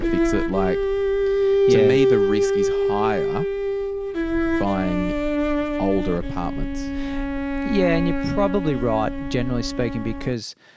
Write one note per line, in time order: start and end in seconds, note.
0.02 0.52 E4
0.52 4.14 G4
4.14 4.65 E4
4.65 6.20 D4
6.21 10.33 C#4